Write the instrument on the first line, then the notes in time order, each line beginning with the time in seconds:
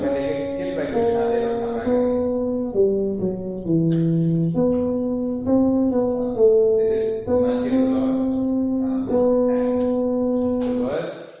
tuba
0.00 C#4
0.93 A#3
1.84 B3
2.74 G3
3.19 F#3
3.64 E3
4.55 B3
5.46 C4
5.91 B3
6.35 A3
7.27 B3
7.70 C4
9.10 B3